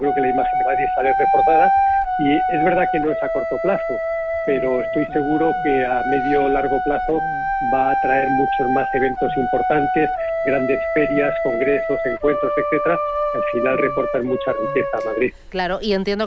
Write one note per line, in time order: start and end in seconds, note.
0.00 1.02 F#5
1.02 2.04 G5
2.04 3.06 F#5
3.06 5.08 E5
5.08 7.11 F#5
7.12 9.15 G5
9.15 10.16 F#5
10.16 12.19 E5
12.20 14.23 D5
14.24 15.26 C#5